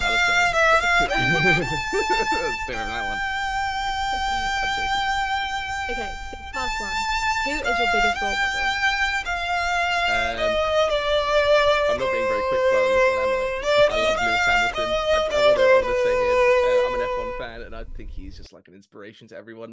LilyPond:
\new Staff \with { instrumentName = "violin" } { \time 4/4 \tempo 4 = 110 f''4 e''8 f''8 g''4 a''4~ | a''4 g''2.~ | g''1 | a''2 f''4 g''4~ |
g''4 f''2 dis''4 | d''2 c''2~ | c''4 d''8 dis''8 f''4 dis''4 | d''8 c''8 b'2. | }